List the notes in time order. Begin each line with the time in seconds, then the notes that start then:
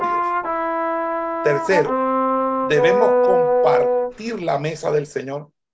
0.00 F4
0.44 E4
1.71 D4
1.87 C4
2.74 B3